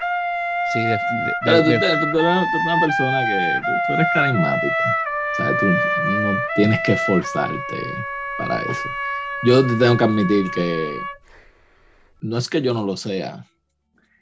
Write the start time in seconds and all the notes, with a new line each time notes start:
0.00 F5
1.41 E5
2.17 A5
2.88 G5
3.62 F5
4.33 E5
5.05 D5
6.48 E5
7.22 C#5